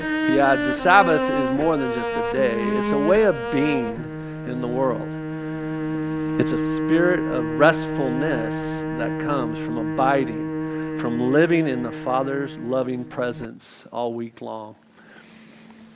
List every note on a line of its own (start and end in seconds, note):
0.00 0.39 D#4
0.41 0.78 D4
0.78 1.57 C4
1.61 2.35 A#3
2.35 3.14 G#3
3.16 3.95 A#3
3.96 13.44 D#3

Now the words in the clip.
He adds, The Sabbath is more than just a day, it's a way of being in the world. It's a spirit of restfulness that comes from abiding from living in the Father's loving presence all week long.